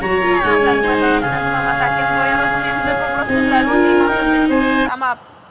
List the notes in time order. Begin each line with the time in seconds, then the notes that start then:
0.00 F#3 F#4 C#5 A#5
0.22 F4
0.42 G#3 D#4 G#5
0.60 C#4
0.83 D#4 C5
1.00 F#5
1.20 C#3 C#4 G#4 F5
2.83 C#4
3.27 C4 D#4 G#5
3.66 D4 F4 A#4
4.06 D#4 G5
4.48 C4 C5 G#5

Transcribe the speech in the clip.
nie atak, bo ja tego nie nazywam atakiem, bo ja rozumiem, że po prostu dla ludzi może być, sama